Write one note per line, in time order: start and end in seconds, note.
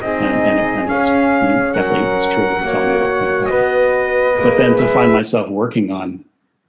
0.00 0.87 C4
0.00 0.84 D#4
0.00 1.74 G#4
0.00 0.87 D#5
0.84 2.58 C#4
0.84 1.74 C#4
0.84 1.73 F5
1.73 2.61 F#3
1.73 2.61 A#4
1.73 3.45 F#5
2.61 3.49 A#3
2.61 4.35 F#4
2.61 3.49 C#5
3.45 4.37 B3
3.45 5.19 B4
3.45 4.76 D#5
4.37 4.81 A#3
4.37 5.19 G#4
4.77 5.19 G#3
4.77 5.19 E5